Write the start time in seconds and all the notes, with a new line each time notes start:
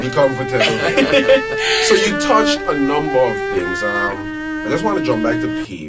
0.00 G4
1.03 A4
2.10 D4
2.56 G4
3.60 F4
4.13 D#4